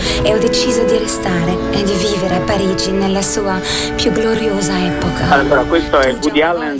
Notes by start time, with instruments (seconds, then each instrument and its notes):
0.00 cello G#3, viola B3, violin E4 B4
1.03 viola A3, cello A3, violin C#5
2.07 viola E4, violin A4
3.10 cello D4, viola D4, violin F#5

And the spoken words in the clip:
e ho deciso di restare e di vivere a Parigi nella sua più gloriosa epoca. Allora, questo è Woody Allen